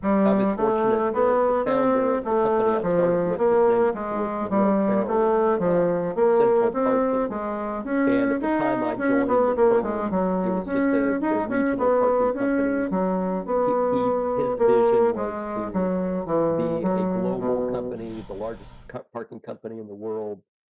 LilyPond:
\new Staff \with { instrumentName = "bassoon" } { \time 4/4 \tempo 4 = 107 g4 a4 b4 c'4 | a4 f4 ais4 gis4 | g4 a4 f4 ais4 | c'4 gis4 cis'4 dis'4 |
cis'8 b8 ais8 gis8 fis4 cis'4 | dis'8 cis'8 b4 cis'4 fis4 | b2 ais4 gis4 | fis4 e4 fis4 b,4 | }